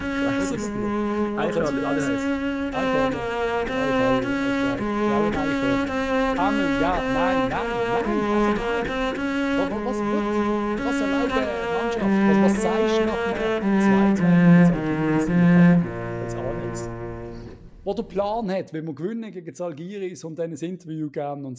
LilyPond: \new Staff \with { instrumentName = "cello" } { \time 4/4 \tempo 4 = 110 cis'4 gis2 cis'4~ | cis'4 c'8. ais4 c'4 cis'16~ | cis'8. gis4 cis'4 c'4 cis'16~ | cis'8. c'4 ais4 gis4 ais16~ |
ais16 c'8 cis'4 gis2 cis'16~ | cis'8. c'16 ais4 g4 a4 | ais8 a8 g4 f4 dis4 | f4 ais,2. | }